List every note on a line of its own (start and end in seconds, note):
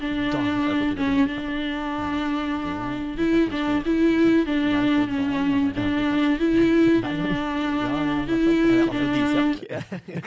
0.00 0.96 D4
0.96 1.27 C#4
1.27 3.17 D4
3.17 3.49 E4
3.51 3.83 D4
3.85 4.46 E4
4.46 5.07 D4
5.07 5.71 C#4
5.75 6.39 D4
6.39 7.03 E4
7.03 8.27 D4
8.27 8.90 E4
8.91 9.55 D4